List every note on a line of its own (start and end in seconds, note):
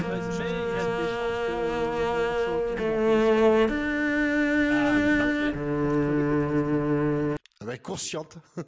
0.00 2.77 A#3
2.78 3.68 A3
3.68 5.53 D4
5.54 7.37 D3